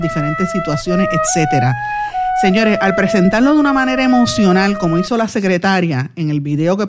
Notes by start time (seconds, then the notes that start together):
0.00 E5
0.85 D#5
1.27 F#5
1.67 G#5
2.11 F#5
2.49 E5
3.39 D#5